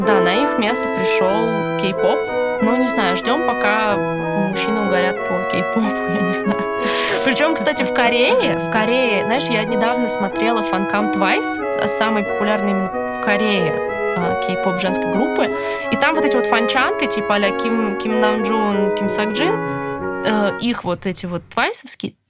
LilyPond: <<
  \new Staff \with { instrumentName = "trumpet" } { \time 4/4 \tempo 4 = 93 a'4 e''4 g''4 fis''4 | e''4 dis''4 gis''4 fis''4 | e''4 dis''4 cis''4 fis''4~ | fis''4 gis''2 fis''4 |
gis''4 fis''4 e''2 | dis''4. e''8 fis''4 gis''8 fis''8 | e''4 dis''4 cis''2 | dis''8 cis''8 b'2 ais'4 | }
  \new Staff \with { instrumentName = "horn" } { \time 4/4 e'4 a'4 b'4 c''8 b'8~ | b'8 a'8 b'2 ais'8 c''8 | cis''4 gis'2 cis''4 | b'1~ |
b'2 cis''2 | b'2 cis''4 gis'4~ | gis'8 cis''4 c''8 gis'4 fis'4~ | fis'4 gis'2 fis'4 | }
  \new Staff \with { instrumentName = "trombone" } { \time 4/4 c'8 d'8 e'2~ e'8 dis'8 | e'4 fis'4 e'8 dis'8 cis'4 | fis'2 e'2 | dis'4 e'2 dis'4 |
e'4 fis'4 gis'4 fis'4~ | fis'4 gis'4 fis'4 dis'4 | e'8 cis'8 gis'4 e'4 cis'4 | b8 cis'8 dis'4 cis'2 | }
  \new Staff \with { instrumentName = "tuba" } { \time 4/4 a8 b8 c'8 a8 e4 a8 b8 | c'4 b4 e4 fis8 gis8 | ais4 c'4 cis'8 b8 ais4 | b4 e8 fis8 gis8 e8 b4 |
e'4 dis'4 cis'4 ais4 | b4 ais8 gis8 ais4 c'4 | cis'4 gis4 cis'4 ais4 | b8 ais8 gis8 fis8 e8 cis8 fis4 | }
>>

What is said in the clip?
да, на их место пришел кей-поп. Ну, не знаю, ждем, пока мужчины угорят по кей-попу, я не знаю. Причем, кстати, в Корее, в Корее, знаешь, я недавно смотрела фанкам Twice, самый популярный именно в Корее а, кей-поп женской группы, и там вот эти вот фанчанты, типа а Ким, Ким Нам Джун, Ким Сак Джин, э, их вот эти вот твайсовские,